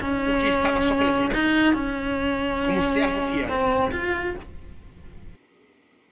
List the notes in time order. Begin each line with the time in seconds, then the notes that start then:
0.00 C#4
1.33 D#4
1.73 C#4
3.47 C4
3.91 F4